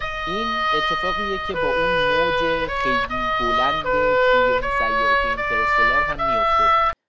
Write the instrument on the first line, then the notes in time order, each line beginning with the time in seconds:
oboe
0.00 D#5
1.53 B4
2.68 C#5
3.09 D#5
3.84 B4
4.61 C#5
5.37 D5
6.17 E5